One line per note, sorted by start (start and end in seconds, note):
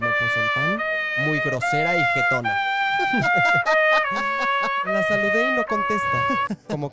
0.01 0.77 D5
0.77 1.58 D#5
1.60 2.41 F5
2.43 3.23 G5
3.23 3.63 F5
3.65 4.04 D#5
4.04 4.85 C#5
4.85 5.66 D#5
5.67 6.47 C#5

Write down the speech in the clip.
me puso el pan, muy grosera y jetona. la saludé y no contesta, como